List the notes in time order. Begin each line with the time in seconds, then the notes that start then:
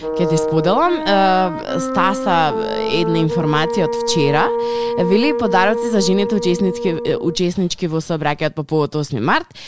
0.00 D#3
0.83 D#4
1.66 C4
2.45 A3
3.27 A#3